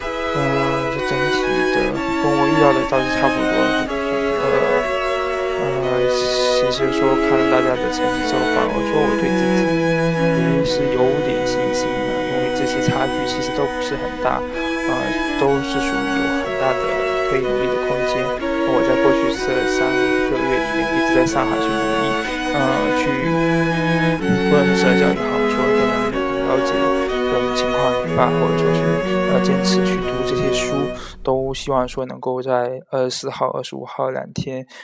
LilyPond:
<<
  \new Staff \with { instrumentName = "violin" } { \time 4/4 \tempo 4 = 62 e''4 fis''8 gis''8 a''4 gis''8 fis''8 | e''2 dis''4 e''4 | fis''4 gis''2 fis''4~ | fis''2. gis''4 |
fis''4 e''4 dis''4 cis''4 | fis''4 gis''4 fis''2 | gis''4 fis''4 e''4 cis''4 | dis''4 cis''2 dis''4 | }
  \new Staff \with { instrumentName = "violin" } { \time 4/4 b'2 cis''4 dis''4 | cis''2 b'4 gis'4 | b'1~ | b'1 |
cis''2 b'4 ais'4 | b'2 cis''4 b'4~ | b'4 a'4 gis'4 fis'4~ | fis'4 gis'4 fis'2 | }
  \new Staff \with { instrumentName = "viola" } { \time 4/4 gis'4 fis'4 e'4 dis'4 | gis'4 fis'2 e'4 | dis'4 e'4. cis'8 dis'4~ | dis'2. e'8 dis'16 d'16 |
cis'4 fis'2 e'4 | fis'4 e'2 dis'4 | e'8 dis'8 cis'4 b4 cis'4 | b2 ais4 fis4 | }
  \new Staff \with { instrumentName = "cello" } { \time 4/4 e'4 dis'4 cis'4 c'4 | cis'8 b8 ais4 b4 cis'4 | b8 a8 gis8 fis8 e4 b,4~ | b,2 b4 e'4 |
ais2 b4 cis'4 | dis'4 e'4 a4 b4 | e4 fis4 gis4 ais4 | b4 e4 fis4 b,4 | }
>>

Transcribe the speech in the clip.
嗯，这整体的跟我预料的倒是差不多，不，呃。嗯，其实说看了大家的成绩之后，反而说我对自己也是有点信心了，因为这些差距其实都不是很大，呃，都是属于有很大的可以努力的空间。我在过去这三个月里面一直在上海去努力，呃，去。不管是社交也好，说跟人了解这种情况也罢，或者说去呃坚持去读这些书，都希望说能够在二十四号、二十五号两天，